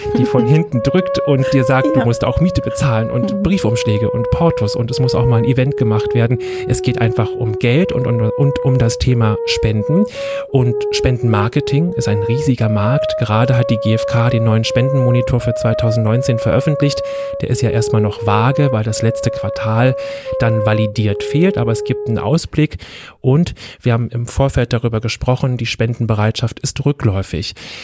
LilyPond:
\new Staff \with { instrumentName = "horn" } { \time 4/4 \tempo 4 = 86 gis'4 cis''4 c''4 cis''4~ | cis''4 b'2 ais'4 | gis'4 fis'2 b'4~ | b'4 ais'4 b'8 cis''8 gis'4 |
fis'8 gis'8 ais'4 dis''4 cis''4~ | cis''4 c''4 dis''4 cis''4~ | cis''4 gis'4 ais'8 c''8 cis''4~ | cis''4 c''4 gis'2 | }